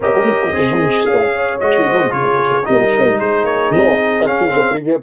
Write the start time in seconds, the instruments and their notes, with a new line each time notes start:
0.00 tuba C#4, trombone G4, horn A#4, trumpet D#5
0.53 tuba C4, trombone G#4, horn G#4
1.05 tuba C#4, trumpet F5
1.35 horn C#5
1.60 tuba G#3, trombone F#4, trumpet D#5
1.86 horn C5
2.09 tuba C#3, trombone F4, horn G#4, trumpet C#5
2.64 tuba G3, trombone D#4, horn A#4, trumpet D#5
3.18 tuba G#3, horn G#4, trumpet C5
3.44 tuba A#3, trumpet C#5
3.71 tuba C4, trumpet D#5
4.24 trombone C#4, tuba C#4, trumpet F5
4.49 trombone C4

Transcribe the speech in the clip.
какого-то жульничества, ну, там, каких-то нарушений. Но, как ты уже привел,